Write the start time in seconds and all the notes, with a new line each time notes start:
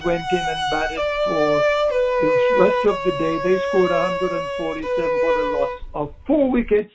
0.00 F#5
0.96 D5
1.90 B4
2.87 C#5
4.82 B4